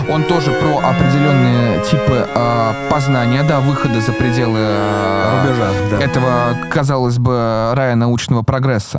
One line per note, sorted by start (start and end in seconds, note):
0.00 0.77 D#3
0.00 0.75 F#4
0.00 0.39 A#4
0.00 0.78 F#5
0.40 0.76 C5
0.76 1.14 F3
0.76 3.76 G#4
0.76 1.50 C#5
0.76 1.52 F5
1.15 1.53 F#3
1.50 2.27 G#3
1.50 2.25 C5
1.50 2.25 D#5
2.25 3.00 C#3
2.25 5.25 C#5
2.25 3.75 F5
3.00 4.12 C#4
3.76 5.26 E4
3.76 4.52 G#5
4.17 4.52 B3
4.52 5.25 A3
4.52 6.02 F#5
5.25 6.00 B3
5.25 6.02 D#4
5.25 6.76 B4
6.00 6.75 E3
6.00 6.77 B3
6.00 6.77 G#5